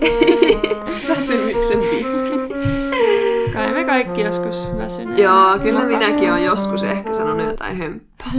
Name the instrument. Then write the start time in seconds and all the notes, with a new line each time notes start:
bassoon
0.00 A#3
0.50 G#3
1.02 C#4
1.26 C4
1.52 A#3
2.00 C4
2.48 C#4
2.98 A#3
3.55 C4
4.05 F3
5.04 F4
5.54 C#4
6.05 D4
6.53 G3
7.03 A3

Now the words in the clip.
ei. Väsymyksen piikki. Kai me kaikki joskus väsyneenä. Joo, kyllä mokataan. minäkin olen joskus ehkä sanonut jotain hömppää.